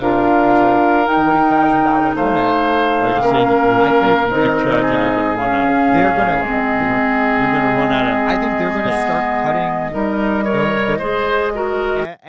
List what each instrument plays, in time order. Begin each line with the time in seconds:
0.00 bassoon D4, clarinet F4, oboe A#4, flute F5
1.05 clarinet D#4, bassoon D#4, flute G5
2.14 bassoon A3, oboe C5, flute F5
3.20 bassoon A#3, clarinet C#4, oboe A#4
4.29 bassoon C4, clarinet D#4, flute D#5
4.81 oboe G#4
5.36 bassoon C#4, clarinet C#4, flute F5
6.42 bassoon G#3, clarinet C4, flute D#5
8.84 clarinet B3
9.90 bassoon G3, clarinet D#4, oboe A#4
10.44 clarinet A#4, oboe C#5
10.98 bassoon G#3, clarinet G#4, oboe C5
11.54 clarinet F#4, oboe A#4